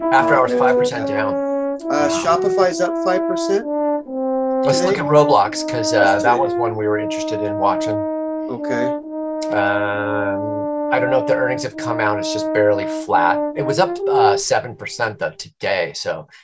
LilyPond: \new Staff \with { instrumentName = "horn" } { \time 4/4 \tempo 4 = 133 e'4 b4 cis'2 | e'4 fis'4 e'2 | d'4 c'2 d'4 | dis'2 f'4 dis'4~ |
dis'2. d'4 | dis'2 d'2~ | d'2 dis'2~ | dis'4 d'4 dis'8 f'8 g'4 | }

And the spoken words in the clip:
After hours, 5% down. Uh, Shopify's up 5%. Let's today? look at Roblox because uh, that was one we were interested in watching. Okay. Um, I don't know if the earnings have come out. It's just barely flat. It was up uh, seven percent though today, so